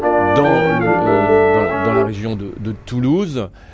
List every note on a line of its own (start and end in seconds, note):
0.00 0.42 A#3
0.00 0.62 D4
0.00 0.43 F4
0.00 0.43 D5
0.42 0.84 E3
0.42 0.79 A#4
0.42 0.80 G5
0.64 0.84 C#4
0.79 1.05 F3
0.79 1.68 D4
0.79 1.00 A4
0.79 1.01 F5
1.04 1.25 G3
1.04 1.25 A#4
1.04 2.09 E5
1.25 2.09 A3
1.25 1.89 A4
1.69 2.11 C#4
1.90 2.11 G4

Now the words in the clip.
dans, euh, la, région de, de Toulouse